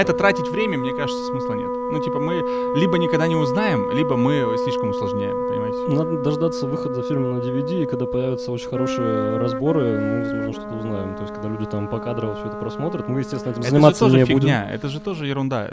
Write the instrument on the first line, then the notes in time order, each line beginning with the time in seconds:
bassoon
0.00 B3
8.72 C4
9.64 C#4
10.50 G#3